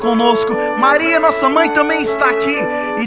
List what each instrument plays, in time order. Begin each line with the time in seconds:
0.00 tuba A3, trombone E4, horn A4, trumpet C#5
0.49 tuba B3, trombone D4, trumpet D5
0.78 horn G#4
1.00 tuba C#4, trombone E4, horn A4, trumpet E5
1.50 tuba D4, trombone D4, trumpet F#5
2.02 tuba A3, trombone C#4, trumpet E5
2.53 tuba B3, trombone D4, trumpet D5
2.80 horn G#4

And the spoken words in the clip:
conosco. Maria, nossa mãe, também está aqui. E